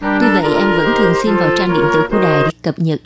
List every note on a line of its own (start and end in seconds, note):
0.01 0.41 G3
0.01 0.43 D4
0.01 0.20 G4
0.01 0.82 A#4
0.20 0.41 A4
0.41 0.81 D3
0.41 0.83 F4
0.41 1.25 A#4
0.81 1.23 D#3
0.81 1.24 G4
0.81 1.65 C5
1.24 1.65 F3
1.24 2.07 F4
1.24 1.67 A4
1.67 2.08 A#3
1.67 2.09 A#4
1.67 2.08 C#5
2.07 2.50 D#3
2.07 2.49 F#4
2.07 2.50 C5
2.07 2.50 D#5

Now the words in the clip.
Tuy vậy em vẫn thường xuyên vào trang điện tử của đài để cập nhật